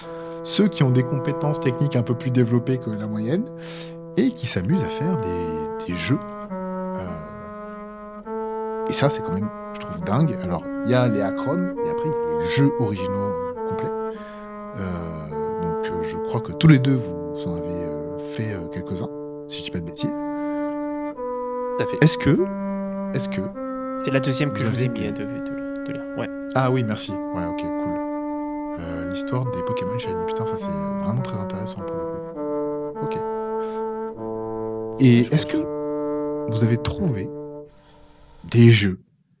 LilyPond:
\new Staff \with { instrumentName = "bassoon" } { \time 4/4 \tempo 4 = 51 e1 | a4 gis8 fis8 gis4 a4 | gis8 fis8 cis'4 ais4 b8 a8 | gis4 a4 d2~ |
d4 d'4 b4 g4 | c'4 cis'2 d'4~ | d'8 cis'8 b8 a8 g8 fis8 e8 d8 | a4 a,4 d2 | }